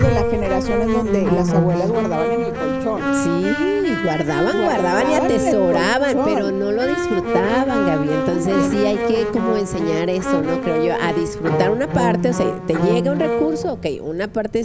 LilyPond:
\new Staff \with { instrumentName = "double bass" } { \time 4/4 \tempo 4 = 141 ais4 c'8 ais8 a8 g8 f8 e8 | f8 a8 ais4 c'4 cis'4 | d'4 e'4 f'4 c'4~ | c'1 |
f'4 ais8 c'8 cis'4 c'4 | cis'8 c'8 ais8 gis8 fis4 gis4 | cis'8 c'8 ais4 gis4 dis4 | f4 fis4 f4 ais4 | }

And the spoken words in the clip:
de la generación en donde las abuelas guardaban en el colchón. Sí, guardaban, guardaban, y atesoraban, pero no lo disfrutaban, Gaby. Entonces sí hay que como enseñar eso, ¿no? Creo yo, a disfrutar una parte o sea, te llega un recurso, ok, una parte